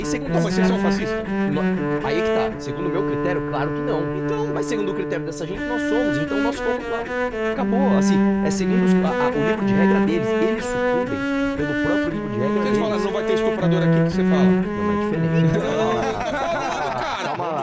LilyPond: \new Staff \with { instrumentName = "cello" } { \time 4/4 \tempo 4 = 119 d8 e8 fis8 g8 a8 g8 fis8 d8 | a4 d2.~ | d2. d'4~ | d'8 cis'8 b8 ais8 b8 a8 g4~ |
g4 fis4 b8 a8 g4 | a4 b4 cis'4 d'4 | gis2 a4 e4 | fis4 gis4 e4 a4 | }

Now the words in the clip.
E segundo Então, mas vocês são caras... fascistas? No- Aí é que tá. Segundo o meu critério, claro que não. Então. Mas segundo o critério dessa gente, nós somos. Então nós fomos lá. Acabou. Assim, é segundo os- a- a- o livro de regra deles. Eles sucumbem pelo próprio livro de regra Se eles deles. falam, não vai ter estuprador aqui, o que você fala? Não, mas é diferente. Não, cara, calma lá.